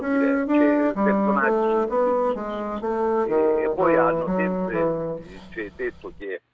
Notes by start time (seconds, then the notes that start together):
0.00 C#4
0.47 D4
0.94 G3
1.40 A3
1.89 B3
2.34 G#3
2.81 A3
3.27 D#3
3.78 E3
4.26 F#3
4.71 E3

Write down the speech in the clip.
dire, cioè, personaggi di tutti i tipi eh, e poi hanno sempre eh, cioè, detto che